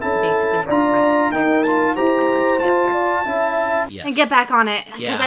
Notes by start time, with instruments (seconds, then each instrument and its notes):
0.00 tuba C#4, trombone E4, horn A4, trumpet A5
0.65 tuba D4, trombone F4, horn D5, trumpet A#5
1.30 tuba D#4, trombone D#4, horn A#4, trumpet G5
1.63 trombone F4, trumpet A5
1.94 tuba E4, trombone G4, horn C5, trumpet A#5
2.59 trombone F4, tuba F4, trumpet A5
2.92 horn D5
3.25 tuba C#4, trombone E4, horn E5